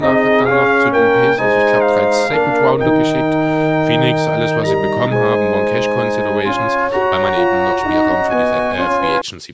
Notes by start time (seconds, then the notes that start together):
0.00 C4 D#4 G#4 D#5
0.45 C#4 F5
0.92 A#3 A#4 G5
1.37 G#3 D#4 C5 G#5
1.80 F5
2.31 A#3 D4 A#4
2.76 D#3 D#4 G5
4.63 G3 A#5
5.08 G#3 C5 G#5
6.45 C#4 F4 C#5
6.91 F#4 A#5
7.36 F4
7.84 D#4 D#5
8.08 C#4
8.30 B3 G#5
8.77 C#4 F4 C#5
9.00 B4